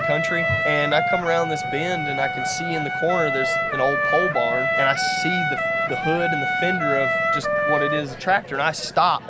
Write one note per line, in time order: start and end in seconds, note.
0.00 0.90 E5
0.90 1.21 F5
1.25 3.08 F#5
3.08 3.70 E5
3.71 4.32 D5
4.34 4.95 E5
4.95 5.57 F#5
5.57 5.88 E5
5.88 6.03 F#5
6.03 6.18 G5
6.19 6.79 F#5
6.79 7.41 E5
7.42 8.04 D5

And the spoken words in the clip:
country, and I come around this bend and I can see in the corner there's an old pole barn, and I see the the hood and the fender of just what it is a tractor, and I stop